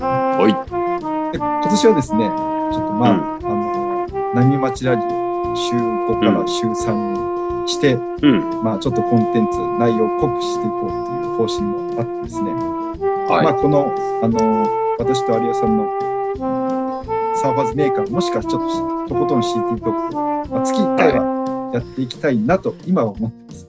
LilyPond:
\new Staff \with { instrumentName = "saxophone" } { \time 4/4 \tempo 4 = 88 c'4 f'8 dis'8 d'4 dis'4~ | dis'4 f'4 g'4 f'4~ | f'1 | e'4 f'2.~ |
f'2 e'4 g'4~ | g'4 a'4 g'2 | c'4 a'4 g'8 f'8 e'4 | f'4 e'8 d'8 c'2 | }